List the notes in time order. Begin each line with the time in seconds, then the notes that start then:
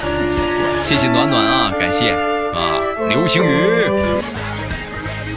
0.00 D4 F4 D5 A#5
0.84 C#4 E4 E5 A5
1.28 G5
1.68 D4 A4 D5 F5
2.54 E4 G4 E5
2.95 A3 A4 C5
3.39 F3 D5
3.80 G3 G4 B4
4.03 F4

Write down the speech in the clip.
谢谢暖暖啊！感谢啊，流星雨，